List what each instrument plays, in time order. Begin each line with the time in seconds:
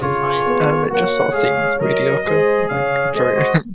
0.00 tuba C#3, trombone F4, horn G#4, trumpet C#5
0.45 tuba B3
0.89 tuba A#3, trombone F#4, horn C#5, trumpet F#5
1.31 tuba G#3, trombone G#4, trumpet F5
1.79 tuba F#3, trombone A#4, trumpet D#5
2.25 tuba G#3, trombone G#4, horn C5
2.68 tuba C#3, horn C#5, trumpet F5
3.13 tuba G#3, horn C5, trumpet D#5
3.35 trombone F#4